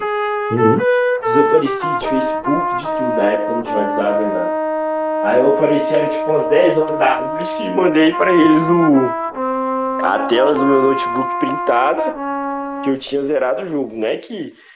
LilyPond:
\new Staff \with { instrumentName = "trombone" } { \time 4/4 \tempo 4 = 148 gis'4. a'8 b'4 a'4 | g'8 f'8 dis'4 f'4 dis'4~ | dis'4 d'4 dis'2~ | dis'1~ |
dis'1 | f'2 e'4 c'4~ | c'4 cis'8 dis'8 f'2~ | f'4. dis'8 cis'2 | }